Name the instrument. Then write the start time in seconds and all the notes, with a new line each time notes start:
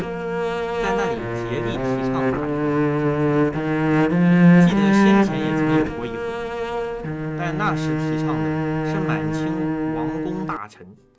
cello
0.00 A#3
1.17 A#2
1.75 C3
2.35 D3
3.53 D#3
4.10 F3
4.71 G3
5.27 D#3
5.87 A#3
7.04 D#3